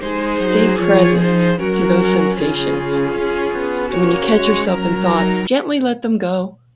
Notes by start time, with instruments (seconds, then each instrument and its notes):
0.00 cello G#3, viola D#4, violin G#4 C5
0.40 cello F#3
0.77 cello F3, viola F4, violin C#5
1.19 viola D#4, violin C5
1.56 cello F#3, viola C#4, violin F#4 A#4
2.38 cello C#3, violin F4 G#4
3.13 cello C#4
3.52 cello B3
3.88 cello A#3, violin F#4 C#5
4.30 cello G#3
4.67 cello F#3, violin A#4 A#5
5.09 viola D#4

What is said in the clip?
stay present to those sensations. And when you catch yourself in thoughts, gently let them go